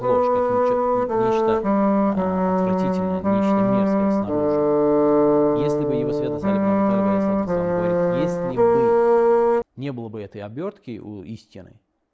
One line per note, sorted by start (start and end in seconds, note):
0.00 1.07 B3
1.08 1.61 A3
1.62 2.15 G3
2.15 3.22 F#3
3.22 4.26 G3
4.26 6.40 D3
6.41 7.46 G3
7.46 8.53 F3
8.55 9.62 A#3